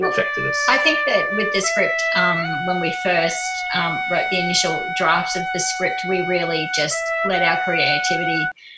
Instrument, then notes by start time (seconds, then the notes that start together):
trumpet
0.01 D5
1.62 E5
2.43 F#5
6.90 E5
7.32 F#5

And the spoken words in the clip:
Well, affected us? I think that with the script, um, when we first um, wrote the initial drafts of the script, we really just let our creativity